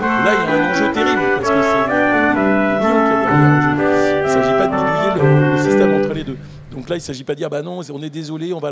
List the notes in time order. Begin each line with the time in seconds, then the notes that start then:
0.00 A3 A4 C5 F#5
0.45 B3 D4 B4 G5
0.69 C#4 E4
0.93 D4 F#4 A4 F#5
1.16 G4 B4
1.41 C#4 A4 C#5 E5
1.87 B3 D4 D5 G5
2.12 A3 F#5
2.34 G3 B4 E5
2.80 A3 C#4 A4
3.27 D3 D4 F#5
3.77 B3 G4 D5
4.22 C4 E5
4.69 F#3 A4 D5
4.93 A3
5.16 D3 D4 G4 C5
5.40 F#4
5.63 G3 G4 B4